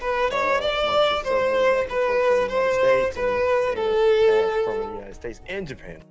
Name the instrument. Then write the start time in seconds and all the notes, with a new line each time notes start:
violin
0.00 B4
0.30 C#5
0.61 D5
1.24 C5
1.89 B4
2.48 C5
3.16 B4
3.75 A4